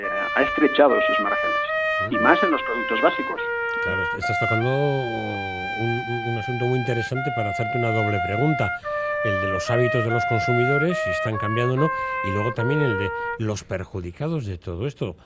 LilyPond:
\new Staff \with { instrumentName = "trumpet" } { \time 4/4 \tempo 4 = 143 d''2 dis''4 d''4 | dis''4 d''4 c''2 | ais'2 f''4 g''4~ | g''1~ |
g''4 f''2.~ | f''4 d''2 dis''4 | f''2 dis''4 cis''4 | c''2 ais'2 | }